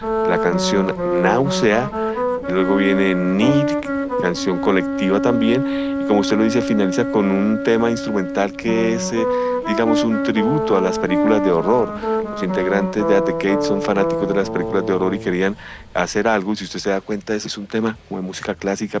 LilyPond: \new Staff \with { instrumentName = "bassoon" } { \time 4/4 \tempo 4 = 125 a4 fis4 f4 fis8 gis8 | a8 b8 cis'2 d'4 | cis'8 b8 cis'2.~ | cis'1~ |
cis'2 fis4 b4 | e'8 d'8 cis'8 a4. d'4 | gis4 a8 gis8 fis4 e4 | d4 e4 a,2 | }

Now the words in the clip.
la canción Náusea, luego viene Need, canción colectiva también, y como usted lo dice, finaliza con un tema instrumental que es, eh, digamos, un tributo a las películas de horror. Los integrantes de At the Gate son fanáticos de las películas de horror y querían hacer algo, si usted se da cuenta, ese es un tema como de música clásica,